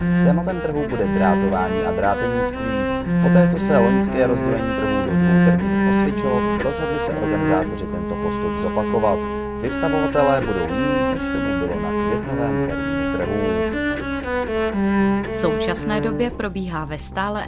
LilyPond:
\new Staff \with { instrumentName = "cello" } { \time 4/4 \tempo 4 = 118 f4 ais8 a16 ais16 g4 a4 | b4 c'4 f4 g4 | c4 c'4 f4 g4 | gis4 ais4 dis4 gis4~ |
gis2. cis'4 | c'8 ais8 c'4 cis'4 gis4 | cis4 cis'4 a4 d'8 cis'8 | b8 a8 g4 a4 d4 | }